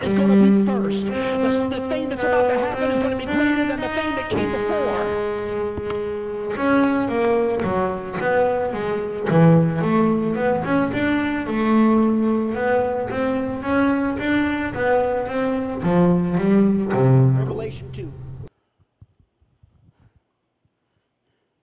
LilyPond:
\new Staff \with { instrumentName = "double bass" } { \time 4/4 \tempo 4 = 110 g2 c'2 | b4 c'4 d'4 dis'4 | gis1 | cis'4 ais4 fis4 b4 |
gis4 e4 a4 b8 cis'8 | d'4 a2 b4 | c'4 cis'4 d'4 b4 | c'4 f4 g4 c4 | }